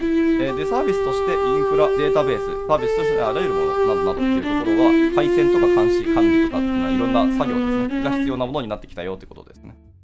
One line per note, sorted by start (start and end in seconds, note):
0.00 0.46 E4
0.46 2.78 G4
2.78 3.24 A4
3.24 4.17 G4
4.17 4.40 C4
4.43 4.65 D4
4.65 5.11 E4
5.11 6.04 F4
6.05 6.50 E4
6.50 7.43 C4
7.44 7.89 B3
7.89 8.36 C#4